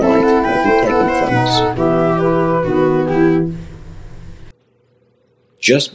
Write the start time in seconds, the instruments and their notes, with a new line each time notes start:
0.00 tuba C4, saxophone E4, viola A4, flute E5
0.23 flute F#5
0.42 tuba B3, viola B4, flute G5
0.65 tuba A3, viola C5
0.86 tuba B3, viola A4, flute F#5
1.08 viola C5
1.27 tuba B2, saxophone D#4, viola B4
1.52 viola A4
1.73 tuba E3, saxophone B3, viola G4, flute E5
2.18 saxophone E4, flute B4
2.62 tuba D#3, saxophone B3, viola F#4
3.05 tuba E3, viola E4, flute G4